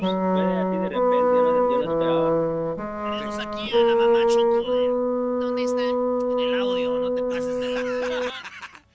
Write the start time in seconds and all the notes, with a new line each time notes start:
0.00 F#3
0.92 B3
1.83 E3
2.76 G#3
3.70 A#3
4.63 B3